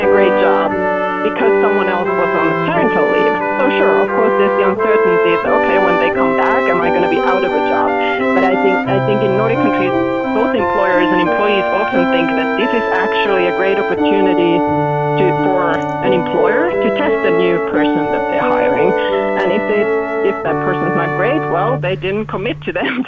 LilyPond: <<
  \new Staff \with { instrumentName = "trumpet" } { \time 4/4 \tempo 4 = 88 g'4 a'4 b'4 c''4 | d''4 b'4 g'4 c''4 | d''4 e''4 g''4. f''8 | e''8 f''8 g''2~ g''8 a''8~ |
a''8 g''2 a''4 g''8~ | g''8 fis''2.~ fis''8~ | fis''8 e''4. fis''2 | e''2 d''2 | }
  \new Staff \with { instrumentName = "horn" } { \time 4/4 d'2 g'2 | a'4 g'4 b'4 a'4 | g'1~ | g'4 c''2.~ |
c''8 d''4 c''8 ais'8 a'4.~ | a'2.~ a'8 b'8~ | b'4 a'2 b'4~ | b'4 a'2. | }
  \new Staff \with { instrumentName = "trombone" } { \time 4/4 b4 d'2 e'4 | d'2 f'4 e'4 | d'4 c'4 d'8 c'8 d'4 | c'8 d'8 e'4 f'8 g'8 e'8 f'8~ |
f'4. e'2~ e'8~ | e'8 d'2.~ d'8~ | d'8 e'8 cis'4 d'2~ | d'4 cis'4 fis'2 | }
  \new Staff \with { instrumentName = "tuba" } { \time 4/4 g4 fis4 g4 fis8 e8 | fis4 g2 a4 | b4 c'4 b2 | c'4 c4 d'8 e'8 c'8 f'8 |
dis'8 ais4 c'4 cis'4.~ | cis'8 d'4 d4 d'8 cis'8 b8 | a8 g8 a4 d'8 cis'8 b8 a8 | g4 a4 d2 | }
>>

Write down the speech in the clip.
a great job because someone else was on parental leave. So sure, of course, there's the uncertainty that okay, when they come back, am I going to be out of a job? But I think I think in Nordic countries, both employers and employees often think that this is actually a great opportunity to for an employer to test a new person that they're hiring, and if they if that person's not great, well, they didn't commit to them